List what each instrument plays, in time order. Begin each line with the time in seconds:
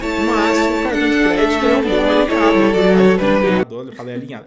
0.00 cello A3, viola E4, violin C#5 A5
0.89 cello D4, viola D4, violin A4 F#5
1.36 cello A3, violin E5
1.59 viola C#4
1.83 cello B3, viola D4, violin D5
2.04 violin G#4
2.28 cello A3, viola E4, violin A4 C#5
2.53 cello G3
2.73 cello F#3, viola F#4, violin D5
2.97 violin C#5
3.17 cello G3, viola D4, violin B4
3.40 cello F#3, viola D#4, violin G4
3.55 violin F#4